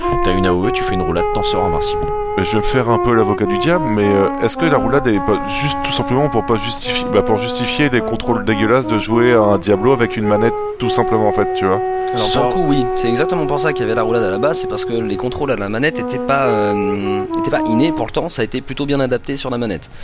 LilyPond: \new Staff \with { instrumentName = "saxophone" } { \time 4/4 \tempo 4 = 106 f'4 fis'4 gis'2~ | gis'4 f'8 fis'8 f'8 dis'8 cis'4 | c'4 cis'2. | b2 a8 b8 cis'8 dis'8 |
e'4 fis'4 gis'4 fis'4~ | fis'1~ | fis'1 | b4 gis'4 fis'8 e'8 dis'4 | }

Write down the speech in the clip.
T'as une AOE, tu fais une roulade, t'en sors invincible. je vais me faire un peu l'avocat du diable, mais euh, est-ce que la roulade est juste tout simplement pour pas justifier, bah, pour justifier les contrôles dégueulasses de jouer à un Diablo avec une manette, tout simplement en fait, tu vois? Alors pour le coup oui, c'est exactement pour ça qu'il y avait la roulade à la base, c'est parce que les contrôles à la manette étaient pas, euh, étaient pas innés, pourtant ça a été plutôt bien adapté sur la manette.